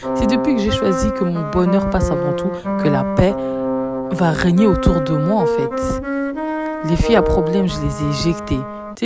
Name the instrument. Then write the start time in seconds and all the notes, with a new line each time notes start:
bassoon
0.02 C3
0.66 C4
1.34 G#3
1.64 G3
1.95 F3
2.64 G3
3.25 C3
4.55 C4
5.37 A#3
5.69 C4
6.01 C#4
6.34 D#4
7.00 D#3
7.66 G#3